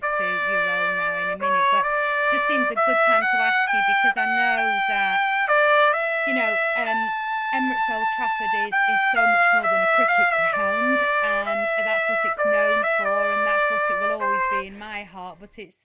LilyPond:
\new Staff \with { instrumentName = "trumpet" } { \time 4/4 \tempo 4 = 131 d''2. cis''4 | d''2 e''4 fis''4 | g''4 fis''4 g''2 | d''4 e''2 a''4~ |
a''2. g''4 | f''4 e''4 f''8 e''8 d''4~ | d''4 e''2 d''4 | e''8 d''2~ d''8 c''4 | }